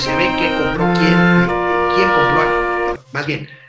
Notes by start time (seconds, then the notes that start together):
0.00 C4 D#4 C5 G5
0.39 A#4
0.76 F3 F4 A4 F5
1.47 A#3 A#4 D5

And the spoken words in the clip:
se ve qué compró quién y quién compró, más bien,